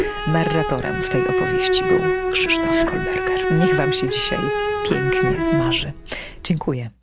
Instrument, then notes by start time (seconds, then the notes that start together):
cello
0.00 G#4
0.81 F#4
2.45 E4
2.88 F#4
4.08 G#4
4.93 F#4
5.35 E4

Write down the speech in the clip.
Narratorem w tej opowieści był Krzysztof Kolberger. Niech wam się dzisiaj pięknie marzy. Dziękuję.